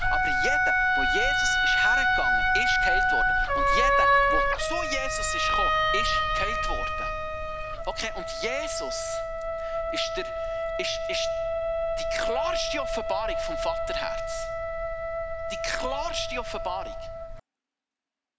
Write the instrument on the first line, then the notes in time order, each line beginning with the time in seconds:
oboe
0.00 F#5
3.48 C#5
4.58 D#5
7.77 E5